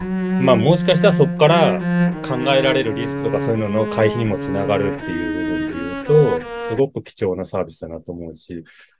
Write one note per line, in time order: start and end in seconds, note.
0.00 0.69 F#3
0.69 1.41 F3
1.44 1.80 F#3
1.80 2.12 F3
2.12 2.83 D#3
2.85 3.54 C#3
3.54 4.26 G#3
4.27 4.98 C#3
5.00 5.71 D#4
5.71 6.05 C#4
6.05 6.41 B3
6.41 6.77 A#3